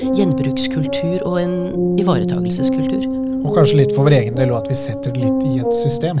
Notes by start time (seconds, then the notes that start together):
0.00 C4
0.84 C#4
1.72 F3
2.57 C4
3.45 G#3
4.34 C#4
5.19 C4
5.62 A#3